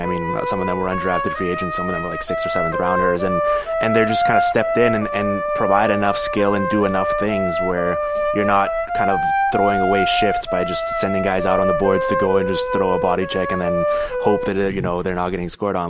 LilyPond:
\new Staff \with { instrumentName = "flute" } { \time 4/4 \tempo 4 = 132 b'2 cis''4 dis''4~ | dis''4 e''4 c''4 d''4 | e''4 f''4 e''4 d''4~ | d''2 c''4 d''4 |
e''4 d''2 e''8 f''8 | g''4 f''2 e''4~ | e''4 d''4 c''4 b'4~ | b'4 cis''4 d''4 b'4 | }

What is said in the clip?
I mean, some of them were undrafted free agents, some of them were like sixth or seventh rounders, and and they're just kind of stepped in and, and provide enough skill and do enough things where you're not kind of throwing away shifts by just sending guys out on the boards to go and just throw a body check and then hope that you know they're not getting scored on.